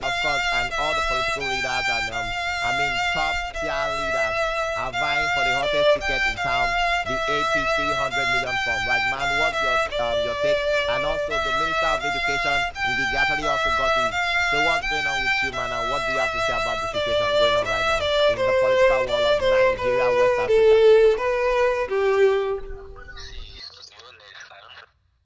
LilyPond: \new Staff \with { instrumentName = "violin" } { \time 4/4 \tempo 4 = 85 f''4 e''4 g''4 f''4~ | f''4 e''2 f''4 | d''8 g''8 f''4 e''4. f''8 | g''4 f''8 e''8 d''2 |
e''4 f''4 g''4 e''4 | f''4 g''4 e''2 | d''4 e''8 d''8 c''4 d''8 c''8 | b'4 a'4 b'4 g'4 | }